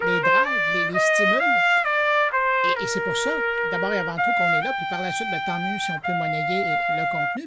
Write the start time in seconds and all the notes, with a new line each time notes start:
0.00 A#4
0.23 C5
0.44 D5
0.93 D#5
1.39 F5
1.84 D5
2.32 C5
2.75 A#4
4.17 F5
4.61 G5
6.03 F5